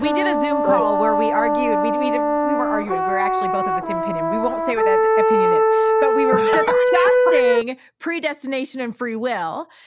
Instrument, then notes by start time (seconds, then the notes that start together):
trombone
0.00 D4
2.88 F#4
3.82 E4
4.76 A4
6.66 B4